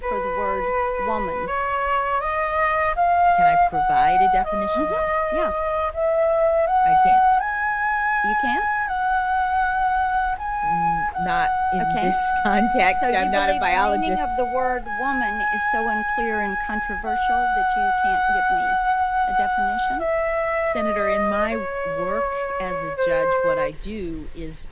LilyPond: \new Staff \with { instrumentName = "flute" } { \time 4/4 \tempo 4 = 81 b'2 cis''4 dis''4 | f''4 fis''4 dis''2 | e''4 fis''4 gis''2 | fis''2 gis''4 fis''4~ |
fis''1 | gis''2. fis''4~ | fis''2. e''4 | dis''4 cis''2 c''4 | }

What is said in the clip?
for the word woman? Can I provide a definition? Mm-hmm. No. Yeah. I can't. You can't? Not in okay. this context. So I'm not a biologist. The meaning of the word woman is so unclear and controversial that you can't give me a definition? Senator, in my work as a judge, what I do is